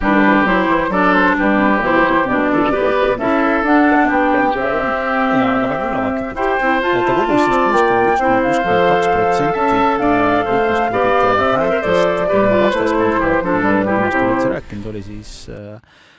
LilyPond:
<<
  \new Staff \with { instrumentName = "flute" } { \time 4/4 \tempo 4 = 132 b'4 c''4 d''8 c''8 b'4 | c''4 d''2 e''4 | fis''4 g''4 e''2~ | e''2 g''4 a''4~ |
a''4 g''4. f''4.~ | f''4 a''4 f''2~ | f''4 e''4 d''2 | c''2 b'4 c''4 | }
  \new Staff \with { instrumentName = "oboe" } { \time 4/4 g'2 a'4 g'4~ | g'4. a'8 b'4 a'4~ | a'4 g'2.~ | g'2 c''2 |
d''2 c''2~ | c''4 e''4 d''4 c''4 | d''4. c''4. b'4~ | b'8 a'8 g'8 a'4 g'4. | }
  \new Staff \with { instrumentName = "clarinet" } { \time 4/4 d'4 e'4 d'2 | e'4 d'4 g'4 e'4 | d'2 c'2~ | c'2 g'8 e'8 f'4~ |
f'2 e'4 a'4~ | a'1 | g'4. a'16 ais'16 a'4 g'8 f'8 | e'4. d'4 e'16 f'16 e'4 | }
  \new Staff \with { instrumentName = "bassoon" } { \time 4/4 g4 fis8 e8 fis4 g4 | e4 b,4 b4 cis'4 | d'4 b4 c'2~ | c'2 e'8 c'8 f'8 e'8 |
d'8 c'8 ais4 c'4 f4~ | f4 cis'4 d'4 a4 | b4 c'4 f4 g4 | a4 e8 f8 g4 c4 | }
>>